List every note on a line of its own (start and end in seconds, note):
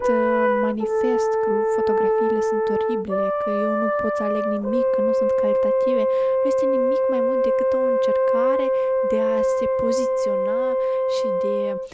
0.00 0.76 B4
0.79 3.08 A4
3.08 4.62 D5
4.63 11.91 C5